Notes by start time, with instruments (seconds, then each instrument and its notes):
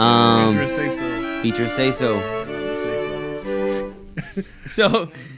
0.00 cello G3, viola D4, violin B4 G5
0.50 cello C4, viola E4, violin C5
0.95 cello C#4, violin E5 A5
1.22 violin G5
1.46 cello D4, viola F4, violin D5 F5
1.74 viola G4
1.96 cello A3, viola A4, violin C#5 E5
2.45 cello D4, viola F#4, violin A4 D5
2.92 cello D3
3.41 cello G3, viola D4, violin G4 B4